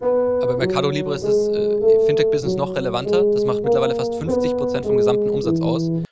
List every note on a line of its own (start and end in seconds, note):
0.01 0.60 B3
0.60 1.21 F#3
1.22 1.81 G#3
1.81 2.41 A3
2.44 3.04 F#3
3.04 3.64 G#3
3.64 4.24 A#3
4.27 4.83 B3
4.83 5.43 G#3
5.43 6.04 E3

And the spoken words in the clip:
Aber Mercado Libre ist das äh, Fintech-Business noch relevanter. Das macht mittlerweile fast 50 Prozent vom gesamten Umsatz aus